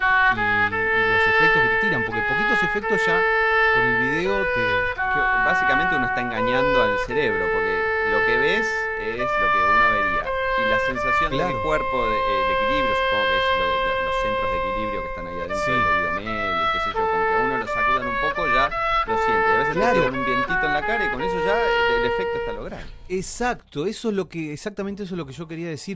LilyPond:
\new Staff \with { instrumentName = "oboe" } { \time 4/4 \tempo 4 = 85 fis'8 gis'8 a'2 gis'4 | a'2 b'4 fis'4~ | fis'4 b'4 a'2~ | a'4 d''4. c''4 d''8 |
c''1~ | c''2 d''4 e''4 | a'4 d''8 cis''8 d''8 e''8 a'4 | b'8 cis''8 fis'8 gis'8 ais'2 | }